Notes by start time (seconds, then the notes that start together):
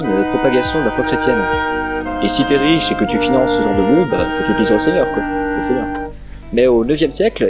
0.00 D#4 B4 F#5
0.50 G5
1.01 D#3 A#4
2.03 G#3 C5 F5
3.06 A#3 D4 A#4
4.06 D#3 D#4 G5
5.08 D4